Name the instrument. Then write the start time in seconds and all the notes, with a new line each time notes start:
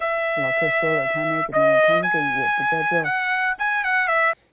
trumpet
0.00 E5
1.52 D#5
2.02 G#5
3.04 F#5
3.58 G#5
3.84 F#5
4.07 E5